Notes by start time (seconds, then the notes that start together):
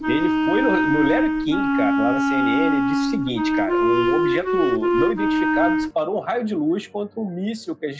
0.00 D#4
1.47 C#4
3.33 D#4
3.67 F4
4.41 F#4
4.79 F4
5.14 D#4